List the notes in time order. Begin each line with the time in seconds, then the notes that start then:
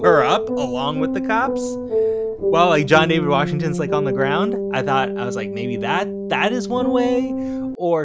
0.00 A3
0.48 B3
0.94 C4
1.44 B3
1.89 A3
2.41 G3
2.92 F3
3.86 G3
6.77 C4